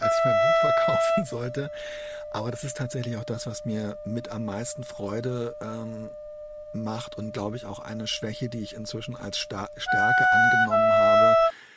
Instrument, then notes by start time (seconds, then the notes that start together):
clarinet
0.00 E5
1.21 D5
9.86 F#5
10.69 E5